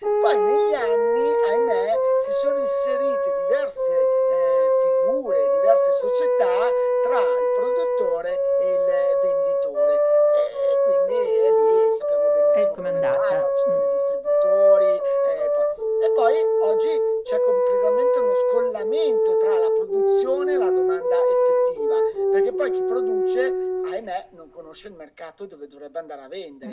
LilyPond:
\new Staff \with { instrumentName = "horn" } { \time 4/4 \tempo 4 = 80 gis'4 ais'4. c''8 cis''4~ | cis''4 c''2 cis''4 | b'2. cis''4~ | cis''4 d''4 cis''8. b'16 a'4 |
d''4 cis''2 d''4 | cis''8 d''8 a'2 b'4~ | b'4 a'4. g'8 fis'4 | b'4 a'8 g'8 fis'2 | }